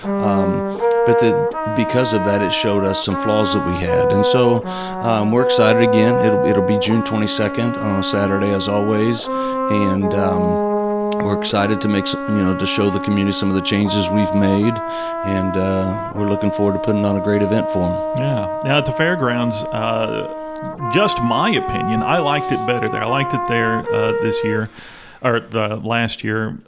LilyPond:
\new Staff \with { instrumentName = "trombone" } { \time 4/4 \tempo 4 = 78 g4 ais4 dis'2 | cis'4 b4 fis4 b4~ | b4 cis'2. | c'4 gis2 cis'4~ |
cis'2 dis'4 e'4~ | e'4 dis'2.~ | dis'2. f'4 | fis'2 f'4 ais'4 | }